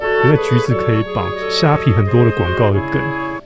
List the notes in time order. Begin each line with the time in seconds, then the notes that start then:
0.00 A3 F#4 A4 C#5
0.34 G#4 B4
0.68 F#3 A4 C#5
1.04 G#4
1.35 A4 D#5
2.02 G#3 G#4 C5
2.41 F#4
2.72 C#3 E4 G#4 C#5